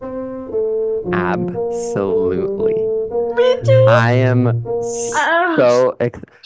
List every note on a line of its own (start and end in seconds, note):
0.01 0.50 C4
0.50 1.02 A3
1.04 1.54 F3
1.54 2.05 A#3
2.07 2.33 A3
2.34 2.57 G3
2.57 3.09 A3
3.10 3.61 A#3
3.61 4.64 A#2
4.65 5.17 A#3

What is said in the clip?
Absolutely. Me too. I am Uh, so ex